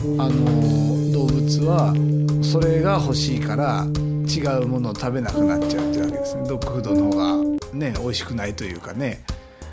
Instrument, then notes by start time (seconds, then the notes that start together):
tuba
0.00 D3
5.33 D4
6.10 C#4
6.86 D4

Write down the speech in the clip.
あの動物はそれが欲しいから違うものを食べなくなっちゃうっていうわけですねドッグフードの方がね美味しくないというかね